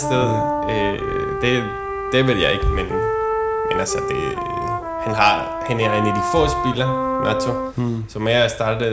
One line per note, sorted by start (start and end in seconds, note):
0.00 0.97 D4
0.97 2.89 G4
2.89 3.86 A4
3.88 4.35 G4
4.35 4.81 F4
4.81 5.78 E4
5.80 6.77 F4
6.77 7.74 C4